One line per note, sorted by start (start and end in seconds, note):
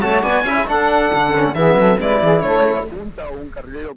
0.00 0.23 A3
0.00 0.44 F#4
0.00 0.21 C#5
0.00 0.22 A5
0.21 0.43 B3
0.21 0.43 D5
0.21 0.66 G#5
0.43 0.65 C#4
0.43 0.67 E4
0.43 0.67 E5
0.67 1.10 D4
0.67 1.33 D4
0.67 1.54 A4
0.67 1.54 F#5
1.14 1.55 D3
1.33 1.55 C#4
1.54 1.74 E3
1.54 2.00 B3
1.54 1.78 G#4
1.54 1.98 E5
1.74 1.96 F#3
1.74 1.99 A4
1.99 2.21 G#3
1.99 2.87 E4
1.99 2.21 B4
1.99 2.42 D5
2.21 2.43 E3
2.21 2.41 G#4
2.41 2.87 A3
2.41 2.85 A4
2.41 2.85 C#5